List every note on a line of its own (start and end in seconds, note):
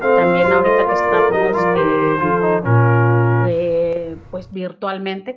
0.00 0.21 A3
0.00 0.43 C4
0.00 0.88 C5
0.00 0.63 F5
0.21 0.43 F3
0.43 0.64 G3
0.43 1.31 F4
0.63 0.85 A3
0.63 0.85 D#5
0.85 1.07 A#3
0.85 2.20 A#4
0.85 1.32 D5
1.09 1.31 A3
1.32 1.55 G3
1.32 1.53 D#4
1.32 1.54 D#5
1.53 1.77 F3
1.53 1.74 F4
1.53 1.76 D5
1.74 2.20 D#3
1.74 2.18 G4
1.74 2.64 C5
2.19 2.65 F3
2.19 2.41 F4
2.19 2.65 A4
2.41 2.62 D#4
2.62 3.53 A#2
2.62 3.50 C#4
2.62 3.54 F4
2.62 3.52 A#4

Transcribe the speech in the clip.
También ahorita que estamos eh, pues virtualmente,